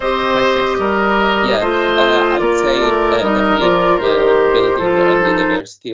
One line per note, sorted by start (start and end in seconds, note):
0.00 0.79 C4
0.00 1.62 G4
0.00 0.77 C5
0.00 2.38 D#5
0.79 1.59 G3
0.79 1.59 A#4
1.59 2.39 A3
1.59 3.22 F4
1.59 2.40 C5
2.38 2.80 A#3
2.38 4.78 A#4
2.38 3.18 D5
2.80 3.20 A3
3.19 3.60 G3
3.19 3.59 D#4
3.19 3.59 D#5
3.59 4.00 F3
3.59 3.99 F4
3.59 3.98 D5
3.98 4.79 D#3
3.98 4.81 G4
3.98 5.58 C5
4.78 5.59 F3
4.78 5.21 F4
4.78 5.58 A4
5.21 5.61 D#4